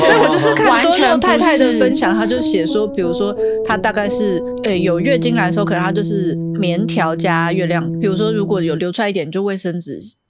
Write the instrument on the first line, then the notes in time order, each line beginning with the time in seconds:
tuba
0.00 D#4
0.66 C#4
1.35 D#4
2.00 E4
2.36 D#4
2.67 C#4
3.02 B3
3.35 A3
3.69 F#3
4.04 B3
4.73 E3